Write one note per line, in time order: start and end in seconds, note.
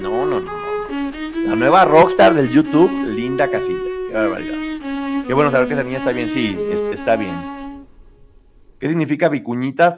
0.00 0.43 F#4
0.46 0.89 G#4
0.89 1.10 C#4
1.13 1.32 D#4
1.32 1.76 E4
1.76 2.18 F#4
2.18 2.40 E4
2.41 2.63 D#4
2.65 3.07 C#4
3.07 4.14 F#4
4.14 4.35 E4
4.37 4.80 D#4
4.80 5.23 C#4
5.23 5.89 B3
5.91 6.12 C#4
6.12 6.54 D#4
6.54 6.95 G#3
6.95 7.82 C#4